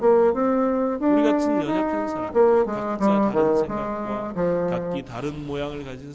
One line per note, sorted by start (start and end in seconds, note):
0.00 0.33 A#3
0.33 0.99 C4
0.99 1.66 D4
1.66 2.32 D#4
2.33 2.65 A#3
2.65 2.98 G#3
2.98 3.32 G3
3.32 3.65 D#3
3.68 4.35 G#3
4.35 5.02 F3